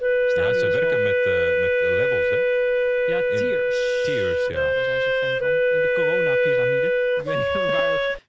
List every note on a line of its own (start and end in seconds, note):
0.00 4.53 B4
4.53 5.40 C5
5.40 7.22 B4
7.25 8.16 C#5